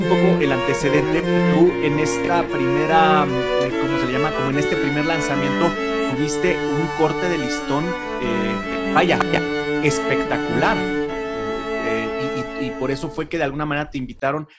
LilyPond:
<<
  \new Staff \with { instrumentName = "violin" } { \time 4/4 \tempo 4 = 146 c''4 cis''4 c''8 cis''16 dis''16 c''4 | ais'2 cis''2 | d''4 e''2 fis''4~ | fis''4 e''2 fis''4~ |
fis''1 | e''2 fis''2 | e''4 fis''2 e''4~ | e''1 | }
  \new Staff \with { instrumentName = "violin" } { \time 4/4 a'4 ais'2 a'4 | f'2 ais'2 | b'4 a'8 b'8 cis''8 b'8 a'4 | b'2 a'2~ |
a'2. b'4~ | b'4 a'2.~ | a'1~ | a'1 | }
  \new Staff \with { instrumentName = "viola" } { \time 4/4 f'2 fis'4 f'8 dis'8 | cis'2 f'4 fis'4~ | fis'4 e'4 a'8 g'8 fis'8 e'8 | d'2 cis'4 d'4~ |
d'1~ | d'4 cis'4 d'2 | cis'4 d'2 cis'4~ | cis'1 | }
  \new Staff \with { instrumentName = "cello" } { \time 4/4 f4 ais4 dis4 f4 | ais,2 ais4 fis4 | b4 cis'4 a4 d'8 cis'8 | b8 a8 g4 a4 d4~ |
d2 d'8 cis'8 b8 a8 | g4 a8 g8 fis8 e8 d4 | a4 d8 e8 fis8 d8 a4~ | a1 | }
>>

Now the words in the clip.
un poco el antecedente, tú en esta primera, mm, eh, ¿cómo se le llama? Como en este primer lanzamiento, tuviste un corte de listón, eh, vaya, espectacular. Eh, y, y, por eso fue que de alguna manera te invitaron